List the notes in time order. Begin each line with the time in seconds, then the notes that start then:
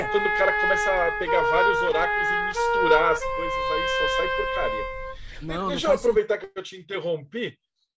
0.00 G#4
1.26 A#4
1.91 G#4
2.55 A#4
3.20 C5